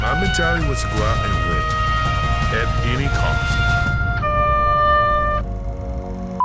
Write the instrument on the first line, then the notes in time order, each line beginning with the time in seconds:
oboe
0.00 F#5
0.61 D#5
3.03 F5
4.21 D5